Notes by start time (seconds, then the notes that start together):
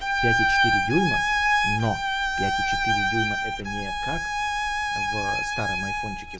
0.00 G5
0.90 G#5
1.79 G5
3.64 G#5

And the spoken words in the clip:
5,4 дюйма, но 5,4 дюйма это не как в старом айфончике